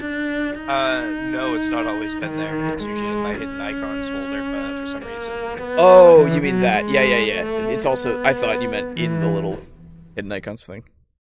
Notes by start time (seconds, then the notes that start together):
0.00 D4
0.54 D#4
2.22 D#3
2.78 G#3
3.36 C#4
5.02 A#3
5.58 B3
6.17 E3
6.43 F#3
6.72 G#3
7.27 A3
7.87 B3
8.95 E3